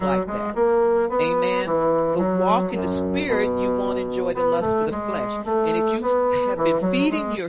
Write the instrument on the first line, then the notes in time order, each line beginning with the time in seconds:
bassoon
0.00 F#3
0.26 G#3
0.54 A#3
1.09 B3
1.65 E3
2.17 F#3
2.72 F#2
3.27 B2
4.34 B3
4.60 A3
4.91 G#3
5.44 A3
6.01 B3
6.56 E3
6.80 F#3
7.09 G#3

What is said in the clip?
like that. Amen. But walk in the spirit, you won't enjoy the lust of the flesh. And if you have been feeding your